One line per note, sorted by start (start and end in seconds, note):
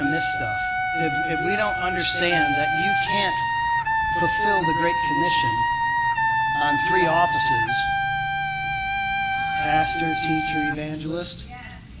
0.00 2.30 F#5
2.30 3.06 G5
3.06 3.83 A#5
3.84 4.61 A5
4.62 6.15 A#5
6.15 7.67 A5
7.67 10.74 G5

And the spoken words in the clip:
to miss stuff. If, if we don't understand that you can't fulfill the Great Commission on three offices pastor, teacher, evangelist.